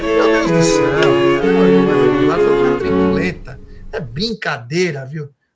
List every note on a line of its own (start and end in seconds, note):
0.00 0.46 A3
0.00 0.94 E4
0.00 0.46 A4
0.00 0.46 C#5
0.46 0.70 E3
0.46 1.63 G#4
0.46 0.93 B4
0.71 0.93 D3
0.93 1.40 C#3
0.93 1.40 F4
0.93 1.40 C#5
1.40 1.88 F#3
1.40 1.86 C#4
1.40 1.86 A4
1.68 2.34 F#4
1.86 2.11 B2
1.86 2.33 D4
1.86 2.10 G#4
2.11 2.21 C#3
2.11 2.35 F#4
2.21 2.33 D3
2.34 2.82 C#3
2.34 2.57 G#3
2.34 2.81 F4
2.34 2.80 G#4
2.57 2.81 B3
2.80 3.29 F#2
2.80 3.30 A3
2.80 3.30 C#4
2.80 3.27 F#4